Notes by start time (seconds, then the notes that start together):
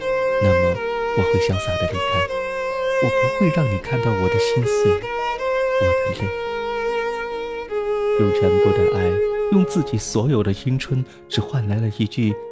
0.00 C5
0.74 A#4
1.52 D#5
1.93 C#5
2.28 C5
3.85 A#4
4.63 G#4
5.02 A#4
5.38 C5
6.17 A#4
7.67 G#4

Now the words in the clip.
那么我会潇洒的离开，我不会让你看到我的心碎，我的泪。用全部的爱，用自己所有的青春，只换来了一句